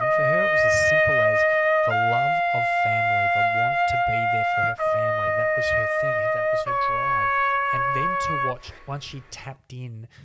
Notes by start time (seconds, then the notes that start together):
0.00 D#5
1.90 F5
4.78 D#5
6.65 C#5